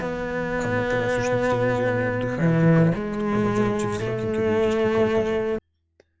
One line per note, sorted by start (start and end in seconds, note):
0.00 2.38 B3
2.38 2.92 E3
2.94 3.99 G#3
3.99 5.58 A3